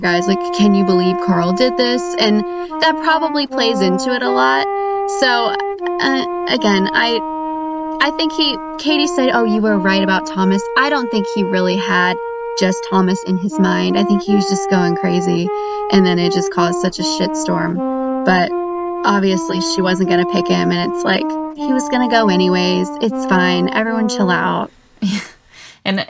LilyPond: \new Staff \with { instrumentName = "saxophone" } { \time 4/4 \tempo 4 = 78 f'2.~ f'8 dis'8 | d'8 c'4 g'2 f'8~ | f'8 dis'2. f'8~ | f'8 dis'4 ais'2~ ais'8~ |
ais'4. dis'8 f'8 g'4. | gis'4 g'8 f'8 dis'4 c'4 | f'4 e'4 f'4. dis'8 | d'2 c'4 b4 | }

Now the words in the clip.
guys, like, can you believe Carl did this? And that probably plays into it a lot. So, uh, again, I I think he Katie said, "Oh, you were right about Thomas." I don't think he really had just Thomas in his mind. I think he was just going crazy and then it just caused such a shitstorm. But obviously she wasn't going to pick him and it's like he was going to go anyways. It's fine. Everyone chill out. And